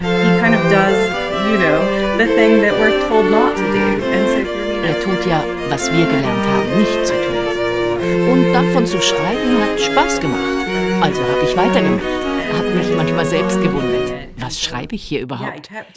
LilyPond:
<<
  \new Staff \with { instrumentName = "violin" } { \time 4/4 \tempo 4 = 135 f''4 g''4 f''4 e''4 | d''4 c''4 d''4 a'4 | ais'4 c''4 d''2~ | d''8 dis''8 f''4 dis''2 |
d''2 c''2 | cis''4 dis''4 f''4 fis''4~ | fis''4 dis''4 cis''4 dis''4~ | dis''4 cis''2 dis''4 | }
  \new Staff \with { instrumentName = "violin" } { \time 4/4 c''2~ c''8 d''4 c''8~ | c''8 b'8 a'4 g'4 fis'4 | g'4 f'2.~ | f'2 ais'4 c''4~ |
c''8 ais'16 a'16 ais'4 a'2 | ais'4 gis'2 fis'4 | ais'4 b'4 ais'8 gis'8 fis'4 | gis'2 fis'2 | }
  \new Staff \with { instrumentName = "viola" } { \time 4/4 a'4 g'4 a'8 g'4.~ | g'8. f'16 e'4 d'2~ | d'4 c'4 ais2~ | ais4 c'4 g'4 f'4~ |
f'1~ | f'4 dis'4 cis'2 | fis'2~ fis'8 e'8 dis'8 cis'8 | b2 ais4 fis4 | }
  \new Staff \with { instrumentName = "cello" } { \time 4/4 f4 e4 a8 b8 c'4 | g4 a4 b8 c'8 d'4 | g4 a4 ais2~ | ais4 a4 g4 a4 |
ais4 ais,4 f2 | ais4 c'4 cis'4 ais4 | fis4 b4 fis4 b8 ais8 | gis8 fis8 e4 fis4 b,4 | }
>>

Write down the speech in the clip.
he kind of does, you know, the thing that we're told not to do. And so for me, er tut ja, was wir gelernt haben, nicht zu tun. Und davon zu schreiben hat Spaß gemacht. Also habe ich weitergemacht, habe mich manchmal selbst gewundert, was schreibe ich hier überhaupt?